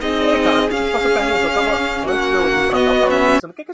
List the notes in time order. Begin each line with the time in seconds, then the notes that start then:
0.00 C4 D#4 G#4 D#5
0.68 C#4 F5
2.03 A#3 F#4 F#5
2.71 B3 D#5
3.09 C#4 E5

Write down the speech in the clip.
E aí, cara, deixa eu te fazer uma pergunta. Eu tava, antes de eu vir pra cá, eu tava pensando, o que, que a